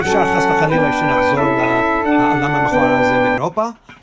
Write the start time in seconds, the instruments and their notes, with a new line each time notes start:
0.00 tuba F#3, saxophone C#4, flute A4, trumpet F#5
0.68 tuba B3, saxophone D4, flute B4, trumpet G5
1.36 tuba C#4, saxophone E4, flute A4, trumpet E5
2.03 tuba D4, saxophone D4, trumpet F#5
2.71 tuba B3, flute B4, trumpet G5